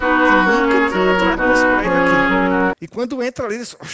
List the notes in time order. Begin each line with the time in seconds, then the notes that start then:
0.00 B3 D#4 F#4 B4
0.44 A#3 C#4 C#5
0.67 G#4
0.90 F#3 F#4 A#4
1.17 E4
1.34 B2 D#4 F#4 B4
1.82 F3 C#4 G#4 C#5
2.27 F#3 A#4
2.50 F#4